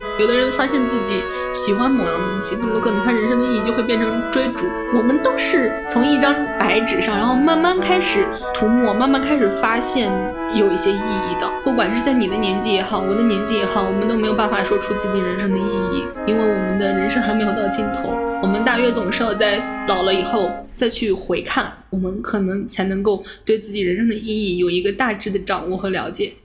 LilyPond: <<
  \new Staff \with { instrumentName = "flute" } { \time 4/4 \tempo 4 = 93 e''2 dis''4 cis''4~ | cis''4 dis''4 e''4 cis''4 | e''4 fis''4 e''4 fis''4 | b'8 cis''8 dis''4 e''4 fis''4 |
gis''4 a''4 gis''4 fis''4 | e''2 dis''2 | cis''4 dis''4 f''2~ | f''4 dis''2 f''4 | }
  \new Staff \with { instrumentName = "oboe" } { \time 4/4 b'4 cis''4. b'4. | ais'4 b'2 a'4~ | a'1 | g'4 fis'4 e'4 b'4~ |
b'1 | cis''2 b'2 | ais'4 gis'2. | ais'2 gis'2 | }
  \new Staff \with { instrumentName = "clarinet" } { \time 4/4 gis'4 fis'2 gis'4 | fis'2 e'2~ | e'4 d'4 cis'4 d'16 dis'8. | e'4 b8 b'8 a'8 g'8 fis'8 dis'8 |
e'4 fis'4 e'4 fis'4 | gis'4 fis'2 gis'4 | f'4 dis'4 cis'2~ | cis'2 c'4 gis4 | }
  \new Staff \with { instrumentName = "bassoon" } { \time 4/4 gis4 ais4 b4 e4 | fis4 b8 a8 gis4 a8 b8 | cis'4 d'4 a4 fis4 | g8 a8 b4 cis'4 dis'8 b8 |
e'4 dis'4 e'4 dis'4 | cis'4 ais4 b4 gis4 | ais4 c'4 cis'4. c'8 | ais8 gis8 fis4 gis4 cis4 | }
>>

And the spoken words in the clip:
有的人发现自己喜欢某样东西，那么可能他人生的意义就会变成追逐。我们都是从一张白纸上，然后慢慢开始涂抹，慢慢开始发现有一些意义的。不管是在你的年纪也好，我的年纪也好，我们都没有办法说出自己人生的意义，因为我们的人生还没有到尽头。我们大约总是要在老了以后再去回看，我们可能才能够对自己人生的意义有一个大致的掌握和了解。